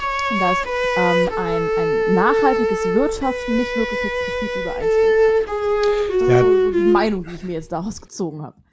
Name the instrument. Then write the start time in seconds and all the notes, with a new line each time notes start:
viola
0.00 C#5
0.65 B4
1.29 A4
3.21 B4
4.81 A4
5.47 G#4
6.09 F#4
6.73 F4